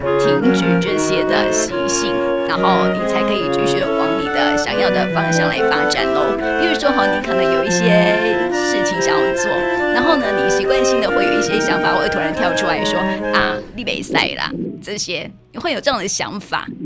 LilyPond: <<
  \new Staff \with { instrumentName = "clarinet" } { \time 4/4 \tempo 4 = 141 gis'4 ais'2 c''4 | cis''2 dis''2 | cis''2 fis''4 d''4 | g''4 fis''4 e''4 fis''4 |
g''4 e''4 a''2 | ais''2 a''2 | g''4 dis''4 f''4 g''4~ | g''4 gis''4 ais''4 gis''8 fis''8 | }
  \new Staff \with { instrumentName = "clarinet" } { \time 4/4 f'8 dis'8 cis'4 fis'2 | f'2 ais'4 gis'4~ | gis'4 a'2 b'4~ | b'4 a'4 g'4 c''4 |
d''4 c''2. | d''4 c''2 d''4~ | d''4 c''4 ais'2~ | ais'4 c''4 cis''4 c''4 | }
  \new Staff \with { instrumentName = "horn" } { \time 4/4 cis'4 ais4 dis'2 | cis'2. c'4 | f'4 e'4 d'4 b4 | e'8 d'8 c'8 d'8 e'2 |
d'4 g'4 f'2~ | f'4 g'4 f'2 | g'2 f'4 dis'4~ | dis'1 | }
  \new Staff \with { instrumentName = "cello" } { \time 4/4 cis4 fis8 f8 dis4 gis8 a8 | ais2 fis4 gis4 | cis4 cis'4 d'4 gis8 fis8 | e4 a8 b8 c'8 b8 a4 |
b4 c'4 f4 f'8 e'8 | d'4 e'4 f'8 e'8 d'8 c'8 | b4 c'4 d'4 dis'4~ | dis'8 d'8 c'8 ais8 gis8 g8 gis4 | }
>>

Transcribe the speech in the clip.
停止这些的习性。然后你才可以继续往你的想要的方向来发展喽。比如说哈，你可能有一些事情想要做，然后呢，你习惯性的会有一些想法，会突然跳出来说啊，你没赛啦，这些你会有这样的想法，